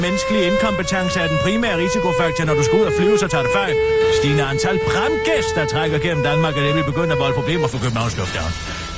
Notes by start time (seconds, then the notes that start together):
0.00 C5
0.81 C#5
1.64 B4
2.47 A4
2.87 G#4
3.27 B4
3.65 A4
4.25 G#4
4.49 A4
6.11 B4
6.50 C#5
6.91 B4
7.52 A#4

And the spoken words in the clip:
menneskelig inkompetence er den primære risikofaktor, når du skal ud og flyve, så tager det fejl. Stigende antal bramgæst, der trækker gennem Danmark, er nemlig begyndt at volde problemer for Københavns Lufthavn.